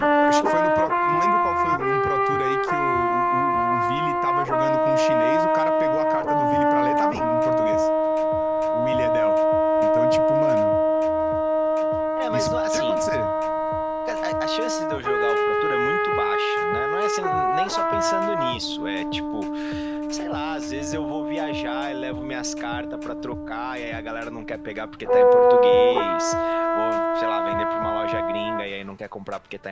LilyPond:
\new Staff \with { instrumentName = "trombone" } { \time 4/4 \tempo 4 = 67 d'8 dis'8 f'4 g'4 f'4~ | f'4 dis'2 d'4 | dis'1~ | dis'1~ |
dis'8. gis'2~ gis'8 fis'8 e'16~ | e'8. d'2.~ d'16~ | d'1 | b4 e'2. | }